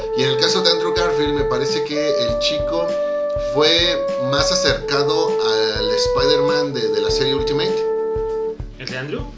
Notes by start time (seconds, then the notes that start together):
0.00 A4
1.92 D5
3.82 C#5
4.79 A4
5.74 B4
6.71 A4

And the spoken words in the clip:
Y en el caso de Andrew Garfield me parece que el chico fue más acercado al Spider-Man de, de la serie Ultimate. ¿El de Andrew?